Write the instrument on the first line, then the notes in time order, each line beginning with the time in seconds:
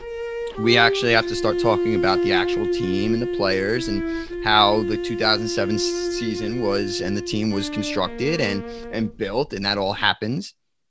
viola
0.00 A#4
0.54 G4
1.07 F4
3.73 E4
4.28 F4
7.49 D4
8.04 A#3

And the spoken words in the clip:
we actually have to start talking about the actual team and the players and how the 2007 season was and the team was constructed and and built and that all happens